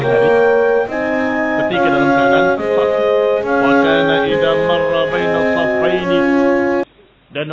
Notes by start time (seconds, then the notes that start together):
0.00 A#3 A#4 C#5 G5
0.87 C4 D#4 D#5 G#5
1.71 C#4 F4 C#5 F5
2.15 F#4
2.56 G#3 G#4 C5 D#5
3.43 C#4 C#5 F5
3.84 G5
4.26 G#3 C5 G#5
5.13 C4 D#5
5.59 F#4
6.00 C#4 F4 C#5